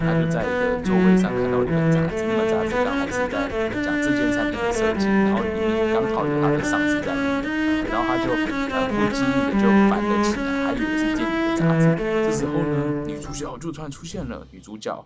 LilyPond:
\new Staff \with { instrumentName = "cello" } { \time 4/4 \tempo 4 = 145 e4 b4 fis4 b,4 | e4 a4. b8 cis'8 b8 | cis'8 a8 d'2 ais8 a8 | g4 a2 d4 |
d'4 cis'4 dis'4 e'4 | dis'8 cis'8 c'8 gis8 cis'4 g4 | gis4 cis'4 dis'4 e'4 | e4 a4 d2 | }